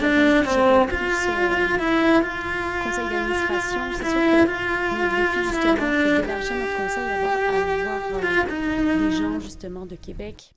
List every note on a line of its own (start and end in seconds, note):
0.00 0.44 D4
0.44 0.89 C4
0.90 1.79 F4
1.79 2.22 E4
2.22 4.00 F4
4.02 4.46 E4
4.46 5.53 F4
5.53 5.76 E4
5.79 6.23 D4
6.23 8.22 G4
8.22 8.45 F4
8.48 9.37 D#4